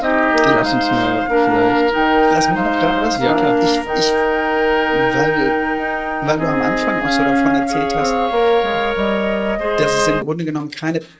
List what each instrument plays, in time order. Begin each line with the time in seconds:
0.00 bassoon C4, clarinet D#4, oboe G4, flute D#5
0.32 bassoon A#3
0.62 bassoon G#3, oboe C5, flute F5
1.28 bassoon A#3, clarinet D4, oboe A#4
1.90 clarinet D#4, flute G5
1.96 bassoon D#3
2.54 bassoon G#3, oboe C5, flute F5
3.19 bassoon A#3, clarinet D4, oboe A#4
3.84 bassoon D#3, clarinet D#4, flute G5
5.76 bassoon D#4
6.37 bassoon C4, oboe G#4, flute D#5
7.01 clarinet C#4, bassoon C#4, flute F5
7.67 clarinet G#4, oboe C#5
7.98 bassoon C4
8.30 bassoon A#3, clarinet A#4
8.62 bassoon G#3
8.96 bassoon G3, flute D#5
9.58 bassoon G#3, clarinet G#4, oboe C5